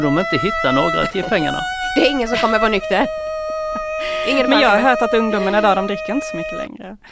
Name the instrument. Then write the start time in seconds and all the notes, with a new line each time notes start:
violin
0.00 E5
1.13 F#5
2.26 E5
2.79 D#5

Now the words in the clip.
de inte hitta några att ge pengarna. Det är ingen som kommer vara nykter. Ingen Men jag har hört att ungdomen idag, de dricker inte så mycket längre.